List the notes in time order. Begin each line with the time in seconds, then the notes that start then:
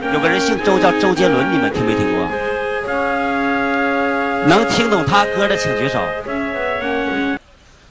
0.00 A#3 C#4 A#4 G5
0.56 C4 D#4 G#4 G#5
1.14 A#3 C#4 A#4 G5
1.70 C4 D#4 G#4 G#5
2.28 G#3 G#4 C5
2.83 C#4 C#5 F5
5.09 G#3 C5 D#5
6.25 C#4 C#5 E5
6.53 B3
6.80 A#3 C#4 F#5
7.10 G#3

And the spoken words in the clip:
有个人姓周，叫周杰伦，你们听没听过？能听懂他歌的请举手。